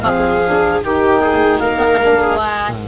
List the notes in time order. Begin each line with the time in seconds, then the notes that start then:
0.00 F3 C4 G#4 F5
0.44 D4
0.82 D#3 D#4 G4 G5
1.21 G#4
1.58 A#3 A#4 F5
2.00 D4
2.21 G#4